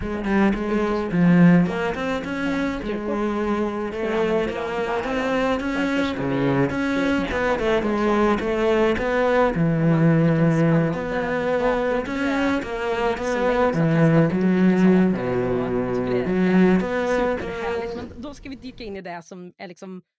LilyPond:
\new Staff \with { instrumentName = "cello" } { \time 4/4 \tempo 4 = 107 gis8 g8 gis4 f4 ais8 c'8 | cis'4 gis2 a4 | ais4 c'4 cis'4 cis4 | cis'4 b8 a8 gis4 a4 |
b4 e2~ e8 b8~ | b4. cis'4 ais4 b8~ | b8 e4 fis4. b,4~ | b,4 fis4 b4 ais4 | }